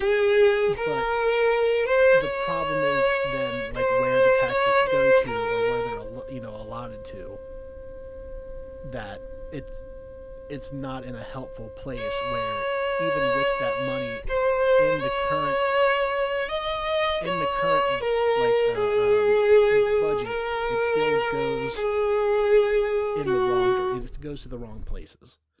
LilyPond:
\new Staff \with { instrumentName = "violin" } { \time 4/4 \tempo 4 = 80 gis'4 ais'4. c''8 cis''4~ | cis''4 c''4 cis''8 c''8 ais'4 | c''1~ | c''1 |
cis''2. c''4 | cis''2 dis''4 cis''4 | ais'4 gis'2 ais'4~ | ais'4 gis'2 fis'4 | }